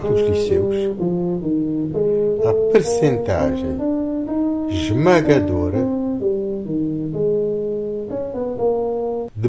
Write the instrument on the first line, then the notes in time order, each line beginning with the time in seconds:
tuba
0.02 G#3
0.48 G3
0.99 F3
1.41 D#3
1.93 G#3
2.38 A3
2.84 A#3
3.37 C4
3.78 D4
4.27 D#4
5.24 D4
5.73 C4
6.20 G3
6.65 D#3
7.13 G#3
8.10 C#4
8.34 B3
8.58 A#3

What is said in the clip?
dos liceus, a percentagem esmagadora de